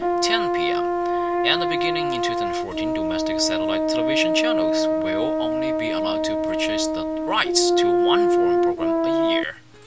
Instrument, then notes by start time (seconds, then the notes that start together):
horn
0.00 F4
2.68 D#4
7.43 F4
8.76 E4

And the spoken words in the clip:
10 p.m. And beginning in 2014, domestic satellite television channels will only be allowed to purchase the rights to one foreign program a year.《